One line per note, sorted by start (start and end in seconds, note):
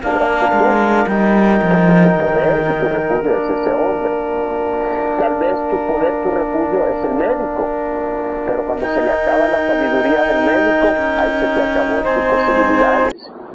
0.00 0.52 A#3
0.00 1.09 D4
0.00 12.03 A#4
0.00 1.07 F5
0.52 1.05 G#3
1.07 1.60 G3
1.07 3.23 D#4
1.07 3.21 G5
1.62 2.14 F3
2.14 3.20 D#3
3.20 8.80 A#3
3.20 8.83 D4
3.20 8.82 F5
8.80 10.95 D#4
8.80 13.11 D#4
8.80 12.03 G5
10.97 12.04 C#4
12.03 13.12 C4
12.03 13.10 C5
12.03 13.12 G#5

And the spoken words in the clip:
quebraste tú, porque tu poder y tu refugio es ese hombre. Tal vez tu poder, tu refugio es el médico, pero cuando se le acaba la sabiduría del médico, ahí se te acabó tus posibilidades.